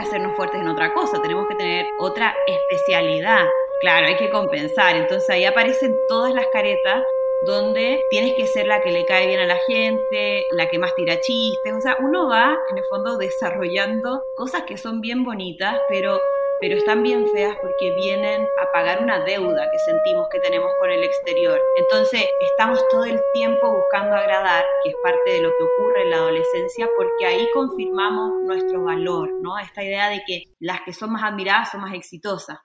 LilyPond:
\new Staff \with { instrumentName = "horn" } { \time 4/4 \tempo 4 = 65 gis'2~ gis'8 cis''4 c''8 | cis''4 c''2.~ | c''1~ | c''1~ |
c''4 cis''4 gis'4 cis''4~ | cis''4 dis''4 cis''4 c''4 | cis''8 c''8 cis''4 dis''8 cis''8 b'4~ | b'4 ais'4 fis'2 | }